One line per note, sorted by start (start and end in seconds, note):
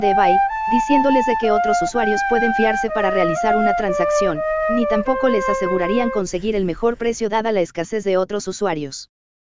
0.00 0.48 G5
0.48 1.42 A5
1.42 1.90 F5
1.93 2.87 G5
2.87 3.35 D#5
3.35 3.83 F5
3.85 4.33 D5
4.34 4.80 D#5
4.80 5.04 D5
5.05 6.25 C5